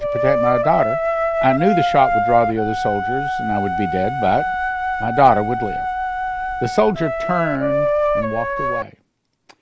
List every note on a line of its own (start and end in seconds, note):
0.00 0.63 D5
0.63 1.57 E5
1.57 2.52 F5
2.55 6.94 F#5
6.94 7.57 E5
7.59 8.21 D5
8.21 8.82 C#5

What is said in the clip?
to protect my daughter. I knew the shot would draw the other soldiers and I would be dead, but my daughter would live. The soldier turned and walked away.